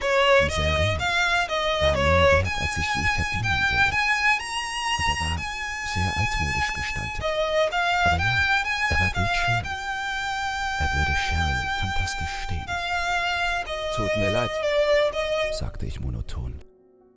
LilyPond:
\new Staff \with { instrumentName = "violin" } { \time 4/4 \tempo 4 = 123 cis''4 dis''4 f''4 dis''4 | cis''4 gis''2 g''4 | gis''4 ais''2 gis''4~ | gis''2~ gis''8. dis''4 f''16~ |
f''8. g''4 gis''4 f''4 g''16~ | g''1~ | g''2 f''2 | dis''2 d''4 dis''4 | }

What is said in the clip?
Dieser Ring war mehr wert, als ich je verdienen würde. Und er war sehr altmodisch gestaltet. Aber ja, er war bildschön. Er würde Cheryl fantastisch stehen. Tut mir leid, sagte ich monoton.